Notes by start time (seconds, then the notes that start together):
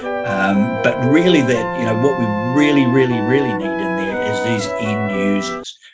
0.00 B3 G4 D5 G5
0.26 F4
0.50 C4 E4 C5
0.76 A#3
1.01 A3
1.24 G3
1.53 F3 F4 A5
2.58 E4
3.07 D#4 F#4 B4
3.59 E4 G#5
4.08 B3 D#4 F#5
4.59 C#4 E4 E5
4.84 F#4
5.11 B3 G4